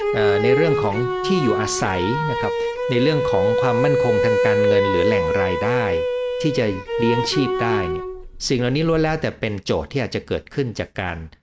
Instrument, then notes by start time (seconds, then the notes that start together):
violin
0.00 G#4
0.93 F#4
1.86 A#4
2.76 B4
6.86 A#4
7.31 F#4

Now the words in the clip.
ในเรื่องของที่อยู่อาศัยนะครับในเรื่องของความมั่นคงทางการเงินหรือแหล่งรายได้ที่จะเลี้ยงชีพได้เนี่ยสิ่งเหล่านี้ล้วนแล้วแต่เป็นโจทย์ที่อาจจะเกิดขึ้นจากการ